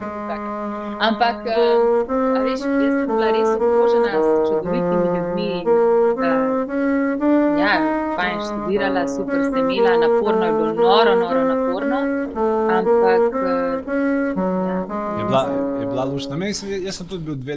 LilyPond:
\new Staff \with { instrumentName = "bassoon" } { \time 4/4 \tempo 4 = 117 gis2. ais4 | c'4 cis'4 a4 ais4 | dis4 f2 ais4 | c'4 cis'4 d'4 dis'4 |
gis4 cis4 cis'8 c'8 ais4 | a4 ais4 c'4 cis'4 | a4 ais4 c'4 cis'4 | fis4 gis4 cis2 | }